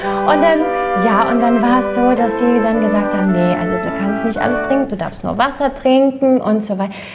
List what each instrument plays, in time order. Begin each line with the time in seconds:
0.00 bassoon G3, clarinet G4, oboe B4, flute G5
0.54 bassoon B3, oboe D5, flute F5
1.08 bassoon C4, flute E5
1.37 oboe C5
1.63 bassoon G3, oboe B4, flute D5
2.16 bassoon A3, clarinet E4, oboe A4, flute C5
2.70 bassoon B3, clarinet D4, flute D5
3.00 oboe G4
3.24 bassoon A3, oboe A4, flute E5
3.81 bassoon A2, clarinet C#4
4.06 oboe G4
4.32 bassoon D3, clarinet A3, oboe F#4, flute D5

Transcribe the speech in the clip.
Und dann, ja, und dann war es so, dass sie dann gesagt haben, nee, also du kannst nicht alles trinken, du darfst nur Wasser trinken und so weiter.